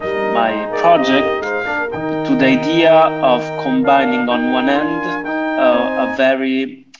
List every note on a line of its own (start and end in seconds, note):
0.00 0.47 G3
0.00 1.64 D#4
0.00 0.46 A#4
0.00 0.46 D#5
0.47 0.70 G#3
0.47 0.97 G#4
0.47 0.71 C5
0.70 0.93 A#3
0.70 0.95 D5
0.95 1.18 C4
0.95 1.44 G4
0.95 1.42 D#5
1.20 1.39 A#3
1.39 1.62 G#3
1.39 1.65 C5
1.39 1.89 F5
1.64 1.90 A#3
1.64 1.88 D4
1.64 5.69 A#4
1.91 3.81 D#3
1.91 3.82 D#4
1.91 3.82 G5
3.81 4.29 A#3
3.81 4.26 D4
3.81 4.30 F5
4.26 4.74 D#4
4.26 4.77 D#4
4.26 4.77 G5
4.74 5.24 D4
4.74 5.21 F4
4.74 5.24 G#5
5.24 5.71 D#4
5.24 6.19 D#4
5.24 5.71 G5
5.69 6.18 C4
5.69 6.16 C5
5.69 6.19 G#5